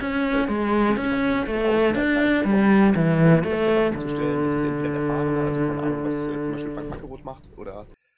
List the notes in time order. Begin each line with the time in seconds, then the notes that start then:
0.00 C#4
0.48 G#3
0.96 C#4
1.46 A3
1.94 D4
2.44 G3
2.95 E3
3.43 A3
3.95 D3